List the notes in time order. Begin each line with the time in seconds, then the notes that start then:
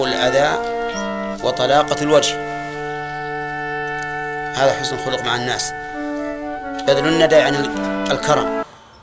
0.00 C4 F4 A4 F5
0.46 A#3 D4 A#4
0.91 G3 E5
1.37 D3 A4 F5
2.72 F#5
5.92 D4
6.16 E5
6.39 F#5
6.60 C#4
6.83 B3 C#4 C#5
7.10 A#3
7.29 B3 D4 F#4
7.53 A3
7.72 G3 B4 E5
8.18 A3 C#4 A4
8.43 E4